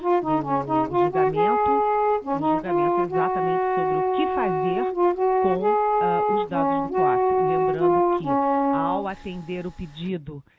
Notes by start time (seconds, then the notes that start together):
0.00 F4
0.21 D#4
0.41 C#4
0.65 D#4
0.89 F4
1.09 F#4
1.32 G#4
2.21 C#4
2.39 D#4
2.63 F4
3.07 F#4
4.92 F4
5.14 F#4
5.58 G#4
6.48 C#4
6.89 F#4
7.76 F4
8.20 C#4